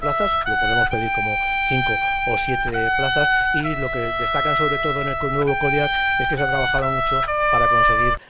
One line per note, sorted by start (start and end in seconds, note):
0.00 0.45 E5
0.45 0.90 F#5
0.90 2.71 G5
2.72 3.63 F#5
3.63 5.45 E5
5.46 6.37 G5
6.37 6.81 F#5
6.81 7.26 E5
7.26 8.17 D5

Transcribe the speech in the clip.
plazas, lo podemos pedir como 5 o 7 plazas y lo que destacan sobre todo en el nuevo Kodiak es que se ha trabajado mucho para conseguir